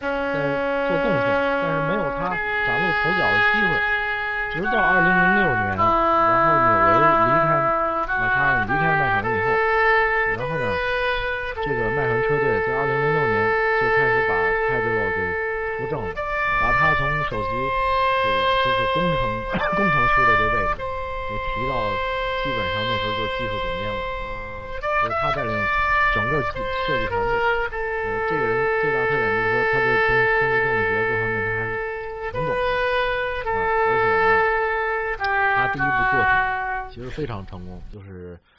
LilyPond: \new Staff \with { instrumentName = "oboe" } { \time 4/4 \tempo 4 = 52 cis'2 gis'2 | fis'4 e'2 fis'8 g'8 | a'4 b'4 a'2~ | a'2 d''4 c''4~ |
c''4 d''4 c''2~ | c''4. d''16 e''16 d''4 c''8 ais'8 | a'1 | b'4 a'4. g'8 fis'4 | }